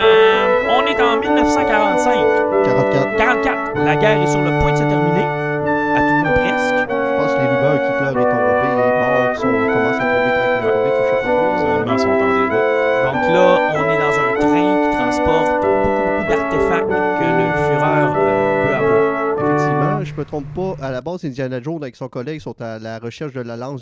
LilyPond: <<
  \new Staff \with { instrumentName = "trumpet" } { \time 4/4 \tempo 4 = 96 e''2 fis''2 | e''2 fis''2~ | fis''4 a''4 g''4 fis''4~ | fis''4 d''4 dis''4 e''8 fis''8 |
g''4 fis''2 e''4 | fis''4 g''4 e''4 fis''4~ | fis''4 e''2 fis''4~ | fis''4 e''2 d''4 | }
  \new Staff \with { instrumentName = "horn" } { \time 4/4 cis''8 b'8 a'2 b'4~ | b'4 a'2.~ | a'2 b'4 cis''4~ | cis''4 b'2 a'4 |
b'4 c''4 b'8 a'8 g'4 | c''4 b'4 a'2 | b'2 a'4. g'8 | a'8 fis'8 b'4 a'2 | }
  \new Staff \with { instrumentName = "trombone" } { \time 4/4 a'4 e'8 cis'8 d'2~ | d'4 cis'4 d'2~ | d'2. cis'4~ | cis'4 fis'2 e'4~ |
e'2 d'4 e'4~ | e'4 d'4 e'4 d'4~ | d'2 cis'4 d'4~ | d'2 cis'4 fis'4 | }
  \new Staff \with { instrumentName = "tuba" } { \time 4/4 a8 b8 cis'8 a8 d'8 cis'8 b8 a8 | g4 a4 d2~ | d4 d'4 b4 ais4~ | ais4 b2 c'4 |
b4 a4 b4 c'4 | a4 b4 cis'4 d'4 | b4 g4 a8 g8 fis8 e8 | d4 g4 a4 d4 | }
>>